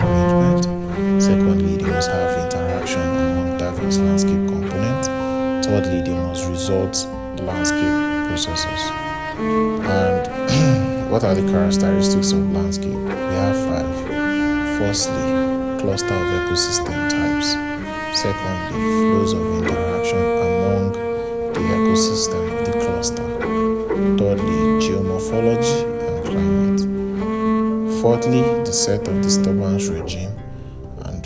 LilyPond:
\new Staff \with { instrumentName = "double bass" } { \time 4/4 \tempo 4 = 64 f4 g4 b4 c'4 | g4 c'2. | d'4 dis'4 a8 b8 c'4 | g2 c'4 d'4 |
c'4 f'4 d'4 dis'4 | a4 ais2 a4 | ais4 a8 g8 a4 ais4 | g4 a4 ais4 g4 | }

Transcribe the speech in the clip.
arrangement. Secondly, they must have interaction among diverse landscape components. Thirdly, they must result landscape processes. And what are the characteristics of landscape? We have five. Firstly, cluster of ecosystem types. Secondly, flows of interaction among the ecosystem of the cluster. Thirdly, geomorphology and climate. Fourthly, the set of disturbance regime. And